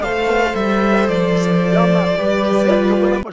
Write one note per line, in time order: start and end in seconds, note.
0.00 0.54 A3
0.00 2.17 A4
0.00 2.17 C5
0.00 0.55 F5
0.55 1.08 G3
0.55 1.08 E5
1.08 2.15 F3
1.08 3.23 D5
2.17 3.23 G3
2.17 2.67 G4
2.17 3.23 B4
2.67 3.21 F4